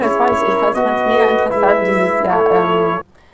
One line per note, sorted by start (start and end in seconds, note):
0.00 0.74 C#4
0.00 0.75 E4
0.00 0.38 G#4
0.00 0.74 C#5
0.38 0.76 A#4
0.74 1.12 B3
0.74 1.49 F#4
0.74 2.28 B4
0.74 1.50 D#5
1.12 1.50 A3
1.49 2.29 G#3
1.49 3.01 E4
1.49 2.27 E5
2.28 3.02 A3
2.28 3.02 A4
2.28 3.02 C#5